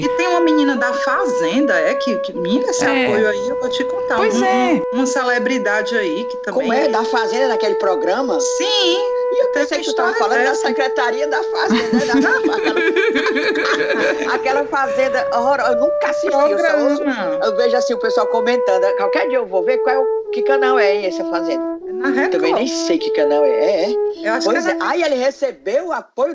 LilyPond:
\new Staff \with { instrumentName = "horn" } { \time 4/4 \tempo 4 = 77 b'4 cis''8 b'8 cis''4 b'4~ | b'1~ | b'8 a'2 b'4.~ | b'8 a'2.~ a'8~ |
a'2. cis''4 | d''2 cis''4 b'4~ | b'4 a'4 gis'4 e'4 | fis'4 e'8 a'4 gis'8 e'4 | }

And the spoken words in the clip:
E tem uma menina da Fazenda, é que, que menina, esse é. apoio aí, eu vou te contar. Pois um, é. Uma celebridade aí que também. Como é? Da Fazenda, naquele programa? Sim. E eu pensei que tu estava falando da Secretaria da Fazenda, né? Da, aquela, aquela fazenda horrorosa. Eu nunca assisti. Eu, ouço, eu, vejo assim o pessoal comentando. Qualquer dia eu vou ver qual é o, que canal é, hein, essa fazenda. É na Record. Também nem sei que canal é. É, é. Eu acho pois que é. é. Aí ele recebeu o apoio